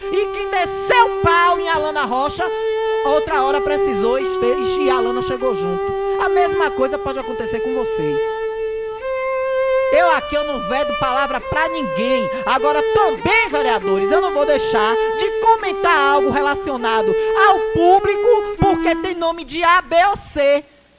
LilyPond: \new Staff \with { instrumentName = "violin" } { \time 4/4 \tempo 4 = 100 g'1 | a'4. g'4. fis'4~ | fis'4 g'2. | a'2. c''4~ |
c''4 d''2 c''4~ | c''4 a'4 ais'8 a'8 g'4 | a'2 g'2 | a'2 gis'4 e'4 | }